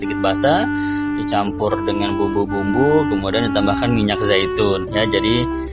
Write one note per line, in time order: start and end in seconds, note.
0.00 1.62 D4
1.65 2.45 E4
2.45 3.26 D4
3.27 4.07 C#4
4.07 4.88 F#4
4.88 5.68 E4